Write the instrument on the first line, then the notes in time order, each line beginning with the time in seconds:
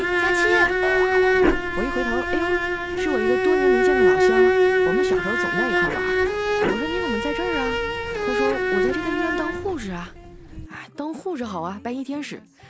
cello
0.00 F4
0.69 F#4
1.50 F4
2.97 F#4
5.16 F4
5.93 F#4
6.27 G#4
6.69 A#4
8.15 G#4
8.53 F#4
8.90 F4